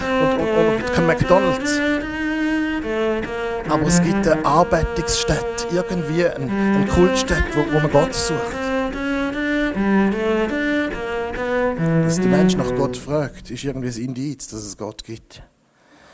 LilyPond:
\new Staff \with { instrumentName = "cello" } { \time 4/4 \tempo 4 = 148 c'4 a4 b4 c'4 | d'4 dis'2 a4 | ais4 dis8 f8 g8 dis8 ais4~ | ais1 |
g4 c'4 f'8 e'8 d'8 c'8 | ais4 c'4 cis'4 d'4 | g4 a4 d'4 ais4 | b4 e4 fis4 b,4 | }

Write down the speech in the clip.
und, und, und, und kein McDonalds. Aber es gibt eine Arbeitungsstätte, irgendwie eine, eine Kultstätte, wo, wo man Gott sucht. Dass der Mensch nach Gott fragt, ist irgendwie ein Indiz, dass es Gott gibt.